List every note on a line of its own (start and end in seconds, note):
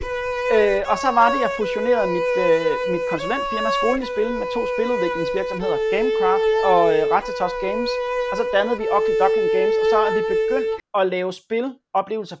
0.02 0.82 B4
0.84 1.60 C#5
1.60 3.18 B4
3.18 3.98 C#5
4.01 5.59 B4
5.59 7.19 A4
7.21 8.79 B4
8.79 10.79 A4